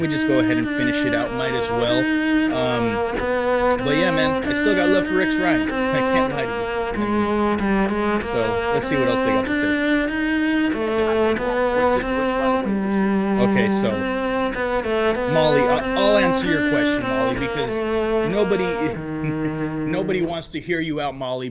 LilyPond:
\new Staff \with { instrumentName = "cello" } { \time 4/4 \tempo 4 = 95 dis'4 d'4 ais4 dis'4 | ais4 b4 c'4 d'4 | dis'4 c'4 ais4 gis4 | g8 gis8 ais4 c'4 d'4 |
dis'4 a4 b4 c'4 | g2 c'4 b8 a8 | b4 c'4 d'4 c'8 ais8 | a4 ais4 dis2 | }